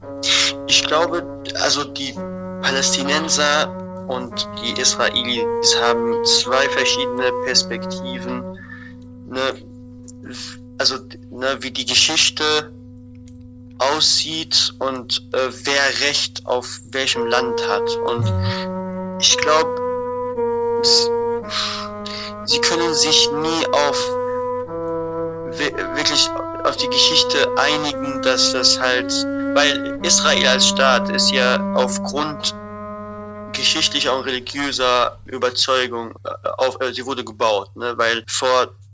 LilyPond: \new Staff \with { instrumentName = "bassoon" } { \time 4/4 \tempo 4 = 56 cis2 fis2 | gis4 ais4 b4 fis4 | b1~ | b1 |
ais4 fis4 b4 ais4 | gis4 ais4 b4 e4 | e'4 b4 c'4 cis'4 | g2 gis2 | }